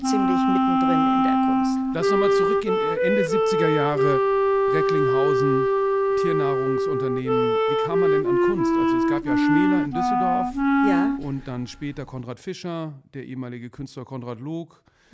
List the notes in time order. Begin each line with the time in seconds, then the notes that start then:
0.00 C4
1.98 G4
2.63 A4
2.95 B4
3.28 A4
3.94 G4
7.24 A4
7.90 G4
8.23 F4
8.54 E4
9.22 D4
9.88 B3
10.52 C#4